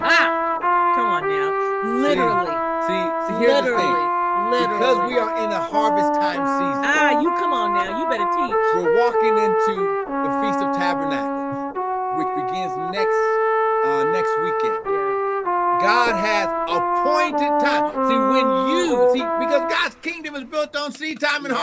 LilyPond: \new Staff \with { instrumentName = "trombone" } { \time 4/4 \tempo 4 = 97 e'4 f'4 g'4. f'8 | e'2 f'2~ | f'16 e'4 d'4 cis'4 d'8 f'16~ | f'8. e'8 f'8 a'8 ais'8 a'4 g'16~ |
g'16 cis'2~ cis'8. fis'4~ | fis'4 a'2. | g'4 f'4 e'4 f'4 | d'4 c'4. b8 e'4 | }